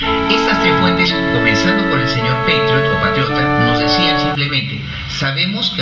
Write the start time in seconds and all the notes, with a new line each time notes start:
0.00 A3 C#4 E4 A4
1.07 C#4 E4 A4 E5
2.15 A3 A4 C#5
3.27 D4 D5 F#5
3.79 C#5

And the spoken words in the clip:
Estas tres fuentes, comenzando por el señor Patriot o Patriota, nos decían simplemente, sabemos que